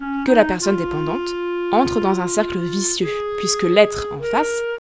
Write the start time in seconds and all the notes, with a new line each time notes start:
0.00 C#4
0.26 D#4
0.59 F4
3.00 G#4
4.19 A#4